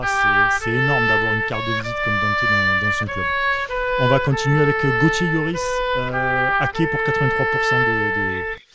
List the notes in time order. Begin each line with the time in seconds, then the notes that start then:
0.01 G4
0.60 A4
1.52 C#5
1.83 D5
3.07 C#5
3.68 B4
4.31 A4
5.53 B4
6.12 G4
6.73 A4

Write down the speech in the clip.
C'est énorme d'avoir une carte de visite comme Dante dans, dans, son club. On va continuer avec Gauthier Yoris, hacké pour 83% des, des,